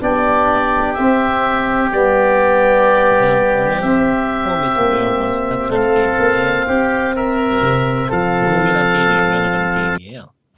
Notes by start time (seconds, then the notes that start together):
0.00 B3 D4 G4 D5
0.93 C4 E5
1.91 G3 B3 D5
3.81 C4 E5
4.75 A#3
5.69 A3 A4 F5
6.18 A#3
6.66 C4 G4
7.15 A#4 E5
7.61 C3
8.09 F3 A4 F5